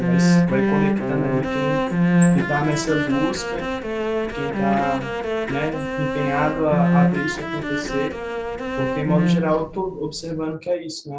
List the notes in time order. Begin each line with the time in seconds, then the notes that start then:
0.00 F3
0.50 G3
0.99 C3
1.43 C4
1.90 F3
2.41 F4
2.64 E4
2.87 D4
3.10 C4
3.35 A#3
3.59 C4
3.82 A3
4.29 A#3
4.53 G3
4.79 C4
5.01 A#3
5.24 A3
5.50 A#3
5.72 C4
6.71 F3
7.15 F4
7.41 E4
7.62 D4
7.88 C4
8.11 A#3
8.58 C4
9.05 F3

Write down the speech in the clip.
Vai, vai conectando ali quem está nessa busca, quem está né, empenhado a, a ver isso acontecer, porque, em modo geral, eu estou observando que é isso, né?